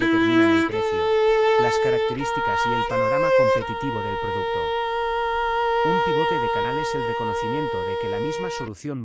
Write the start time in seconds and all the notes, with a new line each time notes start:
0.00 E4
0.71 A4
2.19 A#4
2.90 C5
3.60 A#4